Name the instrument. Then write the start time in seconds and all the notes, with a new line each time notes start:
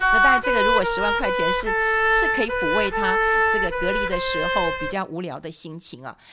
oboe
0.00 F#4
0.43 B4
0.82 A#4
1.22 B4
1.65 A4
2.48 B4
2.91 A4
3.70 B4
4.11 C5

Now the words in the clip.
那当然，这个如果十万块钱是是可以抚慰他这个隔离的时候比较无聊的心情啊。